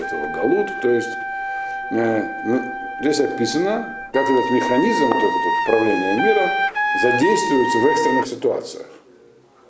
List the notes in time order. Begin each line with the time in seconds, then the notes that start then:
0.00 G5
4.13 A#5
5.67 G#5
6.18 G5
6.74 G#5
7.20 A#5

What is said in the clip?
этого Галут. То есть э, ну, здесь описано, как этот механизм, вот этот вот управление миром, задействуется в экстренных ситуациях.